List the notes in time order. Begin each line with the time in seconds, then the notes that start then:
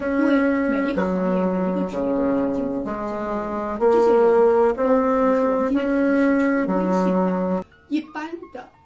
0.00 C#4
0.95 F#3
1.90 C#3
2.84 G#3
3.79 A#3
4.76 C4
5.73 C#4
6.67 F#3